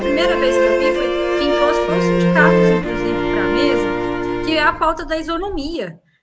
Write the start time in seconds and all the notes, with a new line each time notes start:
0.00 A3 F4 C5
0.94 A#3 D5
1.39 A#4
1.87 F3 C5
2.36 D#4 A4
2.81 A#2 D4 F4
2.87 A#4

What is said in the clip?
primeira vez que eu vi foi quem trouxe foi os sindicatos, inclusive, para a mesa, que é a pauta da isonomia,